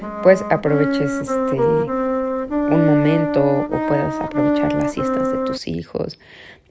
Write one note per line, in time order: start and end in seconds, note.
0.00 0.62 G#3
0.63 1.25 C#4
1.26 1.56 C4
1.56 1.86 A#3
1.86 2.47 C4
2.49 3.69 D4
3.69 4.31 D#4
4.32 4.93 D4
4.96 5.58 C4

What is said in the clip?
pues aproveches este un momento o puedas aprovechar las siestas de tus hijos